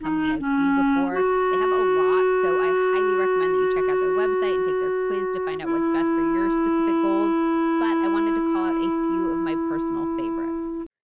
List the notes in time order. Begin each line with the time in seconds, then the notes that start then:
0.00 D#4
0.38 C#4
1.11 F#4
5.62 E4